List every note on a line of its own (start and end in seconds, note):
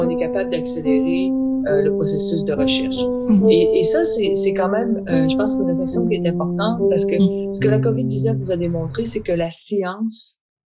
0.00 0.84 B3
0.84 1.67 C4
1.67 2.52 G3
2.56 2.96 C4
2.96 3.38 B3
3.41 4.23 A3
4.23 5.07 G3
5.09 5.92 C4
5.92 6.76 F3
6.78 7.59 G3
7.59 8.44 C3